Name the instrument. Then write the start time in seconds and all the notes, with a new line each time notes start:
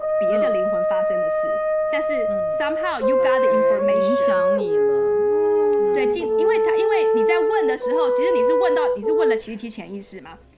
horn
0.00 D#5
3.00 C5
3.78 C#5
4.57 G#4
6.19 A4
7.80 B4
9.02 A4